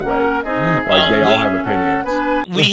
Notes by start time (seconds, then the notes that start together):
0.00 A#3 C#4 F#5
0.07 A#4
0.42 C4 D#4 G#4 D#5
0.83 C#4 E5
1.27 C#3
1.64 C#4 A4 F#5
2.04 B3 D4 B4 G#5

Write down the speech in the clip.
way. Like well, they we, all have opinions. we